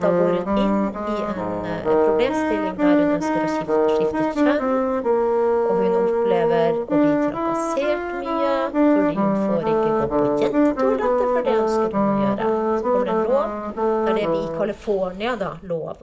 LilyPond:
\new Staff \with { instrumentName = "bassoon" } { \time 4/4 \tempo 4 = 131 f4 g4 gis4 gis,4 | dis4 dis'4 d'4 dis'4 | dis4 dis'8 d'8 c'4 ais4~ | ais2. d'4 |
e'4 f'4 e'4 d'4 | g4 a4 d4 d'8 c'8 | b4 a4 g4 a4 | b8 a8 gis4 a4 e4 | }